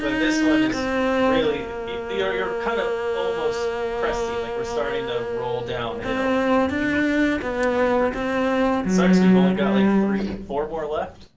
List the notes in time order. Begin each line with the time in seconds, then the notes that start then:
0.00 D#4
0.73 C4
1.43 A#3
6.04 C4
6.69 D4
7.41 B3
8.13 C4
8.84 F#3
9.56 G3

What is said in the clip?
but this one is really you- you're you're kind of almost cresting. Like we're starting to roll downhill. hmm I agreed. Sucks. We've only got like three, four more left.